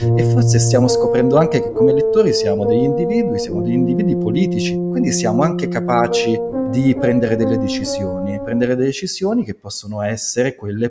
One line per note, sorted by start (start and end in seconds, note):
0.00 0.85 A#2
0.85 1.72 A#3
1.73 2.60 A3
2.61 3.48 A#3
3.50 6.07 F3
6.07 6.51 A#3
6.52 6.95 C4
6.96 7.40 C#4
7.40 7.83 C4
7.83 8.67 C#4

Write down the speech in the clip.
E forse stiamo scoprendo anche che come lettori siamo degli individui, siamo degli individui politici, quindi siamo anche capaci di prendere delle decisioni, prendere delle decisioni che possono essere quelle,